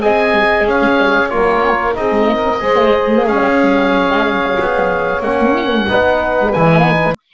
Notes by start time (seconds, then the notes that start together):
0.00 C4 G#4 D#5 G#5
0.65 C#4 C#5 F5
1.29 A#3 F4 A#4 C#5
1.94 C4 D#4 G#4 D#5
2.31 A#4
2.60 G#3 G#4 C5
3.26 C#4 C#5 F5
4.59 B3
5.20 A#3 C#4 F#5
5.87 B3 D#4 B4
6.52 E3 E4 G#5
6.81 D#4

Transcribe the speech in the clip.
él existe y que él es real. Y eso se logra con la unidad entre los hermanos. Es muy lindo lograr eso.